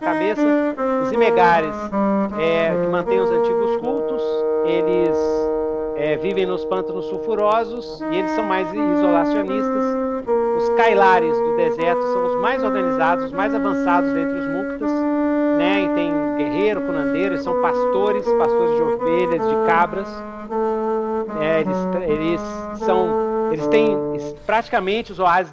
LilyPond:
\new Staff \with { instrumentName = "bassoon" } { \time 4/4 \tempo 4 = 79 dis'8 d'8 c'8 ais8 gis8 g8 gis8 f8 | ais4 dis2.~ | dis2~ dis8 dis'4 d'8~ | d'8 c'4 ais2 b8~ |
b8 c'4 cis'2 d'8~ | d'2 cis'4 b4 | ais4 b8 a8 gis4 a4 | gis8 fis8 gis4 a4 d4 | }